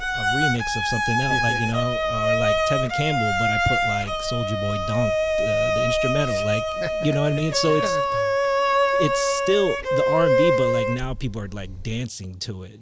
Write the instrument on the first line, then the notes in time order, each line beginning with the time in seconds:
violin
0.00 F#5
0.59 G#5
1.73 D#5
2.89 F5
4.06 D#5
7.52 C#5
9.84 C5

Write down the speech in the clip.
a remix of something else like you know or like tevin campbell but i put like Soulja Boy donk uh, the instrumental like you know what i mean? So it's it's still the R and B, but like now people are like dancing to it.